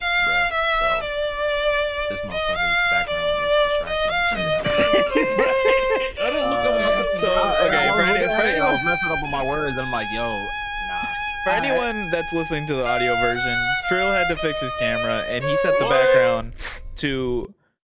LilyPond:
\new Staff \with { instrumentName = "violin" } { \time 4/4 \tempo 4 = 117 f''4 e''4 d''2~ | d''8 dis''8 f''4 d''4. dis''8 | f''8 dis''8 d''4 c''2 | d''2 dis''4 f''4 |
g''2 gis''2~ | gis''1~ | gis''4 f''4 fis''4 f''4 | dis''2 cis''4 c''4 | }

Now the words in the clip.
bruh." So this motherfucker's background is distracting the shit out of me. I don't look Uh, my so, I- okay, I for any- for at it, I was messing up on my words, and I'm like, yo, nah. For Alright. anyone that's listening to the audio version, Trill had to fix his camera, and he set the What? background to